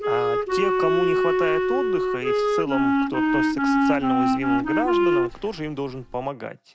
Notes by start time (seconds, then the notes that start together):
0.00 G#4
0.46 F#4
2.21 G#4
2.65 C#4
3.10 D#4
3.54 C#4
3.98 C4
4.39 C#4
4.63 D#4
4.84 F4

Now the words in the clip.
А те, кому не хватает отдыха и в целом, кто относится к социально уязвимым гражданам, кто же им должен помогать?